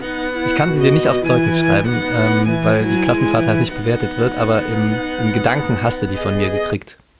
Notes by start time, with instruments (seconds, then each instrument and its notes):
0.00 cello B3, viola D#4, violin B4 F#5
0.34 viola E4
0.62 cello B2, viola F#4
0.80 violin D#5
1.21 cello E3, viola E4, violin G#5
1.84 cello B3, viola D#4, violin F#5
2.45 cello E3, viola E4, violin G#5
2.78 cello F#3
3.09 cello G#3
3.37 cello E3
3.68 cello B3, viola D#4, violin F#5
6.14 viola G#4, violin D#5